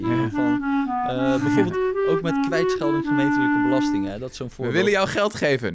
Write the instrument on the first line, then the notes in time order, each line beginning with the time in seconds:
clarinet
0.00 E4
0.31 D4
0.59 C#4
0.86 B3
1.13 C#4
1.38 D4
1.69 F#4
1.93 G4
2.22 C#4
2.49 F#4
2.78 E4
3.03 D4